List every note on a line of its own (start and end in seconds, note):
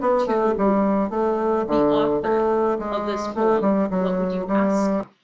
0.00 0.26 B3
0.26 0.54 A3
0.58 1.10 G3
1.10 1.66 A3
1.67 2.22 D3
2.22 2.78 A3
2.78 3.34 G#3
3.34 3.60 A3
3.60 3.88 G3
3.90 4.46 F#3
4.47 5.03 G3